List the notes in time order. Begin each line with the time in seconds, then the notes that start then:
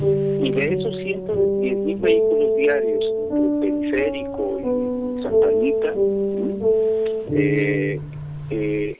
0.00 G3
0.67 F#3
1.33 G3
2.01 A3
3.30 D4
3.97 C#4
4.63 B3
5.30 A3
5.95 G3
6.60 A3
7.28 D3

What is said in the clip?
Y de esos 110 mil vehículos diarios entre el periférico y, Santa Anita, eh, eh,